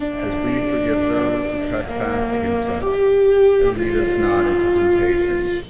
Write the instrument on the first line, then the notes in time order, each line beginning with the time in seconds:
viola
0.00 D4
1.87 A#3
2.81 G4
3.76 F4